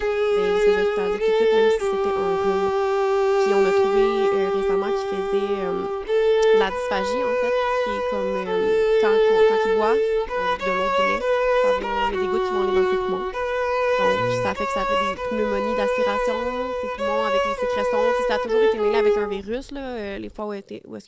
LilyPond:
\new Staff \with { instrumentName = "violin" } { \time 4/4 \tempo 4 = 99 gis'2 a'4 g'4~ | g'1~ | g'2 a'4 b'4~ | b'2 a'2~ |
a'4 b'8 cis''4 b'4 ais'8 | fis'2 b'2 | cis''4 b'2. | cis''4 b'4. a'8 gis'4 | }